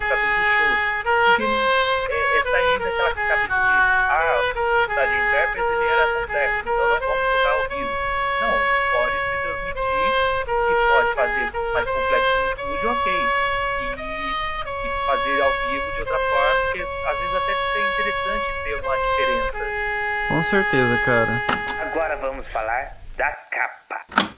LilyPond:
\new Staff \with { instrumentName = "oboe" } { \time 4/4 \tempo 4 = 86 gis'4. ais'8 c''4 cis''8 b'8 | ais'8 gis'8 fis'4 b'8 ais'8 gis'4 | ais'4 gis'8 ais'8 c''4 cis''4~ | cis''2 c''4 ais'4 |
gis'8 ais'8 c''4 cis''2 | dis''4 cis''2 c''4 | cis''2. c''4 | gis'1 | }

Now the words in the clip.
para todos os shows, porque é, é, sair daquela cabeça de, ah, Sgt. Peppers ele era complexo, então não vamos tocar ao vivo. Não, pode se transmitir se pode fazer mais complexo no estúdio, ok. E, e fazer ao vivo de outra forma, porque às vezes até fica interessante ter uma diferença. Com certeza, cara. Agora vamos falar da capa.